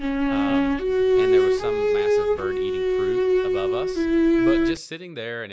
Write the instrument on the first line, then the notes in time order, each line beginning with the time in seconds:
viola
0.00 C#4
0.79 F#4
1.59 G#4
2.39 F#4
3.95 E4